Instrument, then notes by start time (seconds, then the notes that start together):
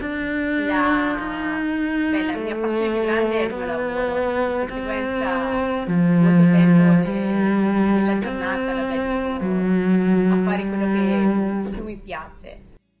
cello
0.00 D4
1.18 D#4
2.34 A3
3.50 B3
4.70 C4
5.87 F3
7.04 G3
8.25 C4
9.40 F#3
10.55 G3